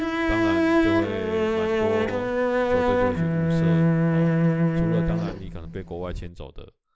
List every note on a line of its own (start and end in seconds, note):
0.00 1.03 E4
1.03 2.08 A3
2.09 3.14 B3
3.15 5.26 E3